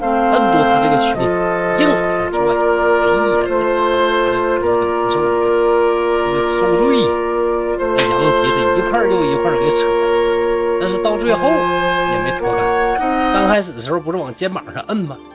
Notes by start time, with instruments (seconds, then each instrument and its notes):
0.00 bassoon A3, clarinet C4, oboe C5, flute F5
1.14 bassoon F3, clarinet F4, oboe A4, flute D#5
2.31 bassoon A#3, oboe A#4, flute D5
3.44 bassoon A3, oboe C5, flute C5
4.60 bassoon A#3, oboe A#4, flute D5
7.78 bassoon A3, oboe C5, flute C5
8.94 bassoon A#3, oboe A#4, flute C#5
11.24 bassoon F3, oboe C5, flute G#5
12.38 bassoon A#3, oboe C#5, flute F#5
12.99 bassoon C4, clarinet D#4, oboe D#5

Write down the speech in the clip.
摁住他这个胸膛，硬往下拽。哎呀，这家拉的疼的个难受，这个这个受罪，那羊皮是一块又一块给扯下来了，但是到最后也没脱干净。刚开始的时候不是往肩膀上摁吗？